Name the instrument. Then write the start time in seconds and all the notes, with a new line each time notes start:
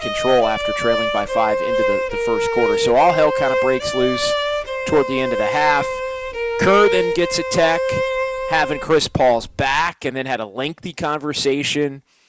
violin
0.00 D#5
0.41 D5
1.27 C5
2.09 A#4
2.95 C5
3.80 D5
4.66 C5
6.33 A#4
7.18 C5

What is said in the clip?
control after trailing by five into the, the first quarter. So all hell kind of breaks loose toward the end of the half. Kerr then gets a tech, having Chris Paul's back, and then had a lengthy conversation